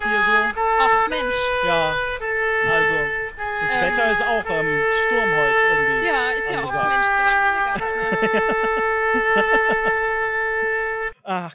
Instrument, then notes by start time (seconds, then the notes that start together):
oboe
0.00 G#4
0.55 A4
1.10 B4
2.20 A4
3.37 G#4
4.44 A4
6.68 G4
7.79 A4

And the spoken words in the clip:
dir so? Ach Mensch. Ja, also das ähm, Wetter ist auch ähm, Sturm heute irgendwie. Ja, ist angesagt. ja auch Mensch. So lange haben wir gar nicht mehr. Ach,